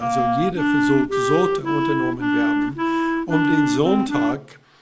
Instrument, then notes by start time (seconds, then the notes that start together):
clarinet
0.00 A#3
0.54 D4
1.08 G4
1.62 E4
2.17 D4
2.75 E4
3.27 D4
3.81 C4
4.08 D4